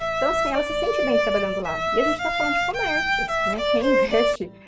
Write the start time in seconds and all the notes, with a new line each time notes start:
0.00 E5
0.53 D5
1.65 E5
2.18 F5
2.73 G5
3.28 E5
3.58 D5
3.81 C5
4.10 D5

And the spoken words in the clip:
Então, assim, ela se sente bem trabalhando lá. E a gente está falando de comércio, né? Quem investe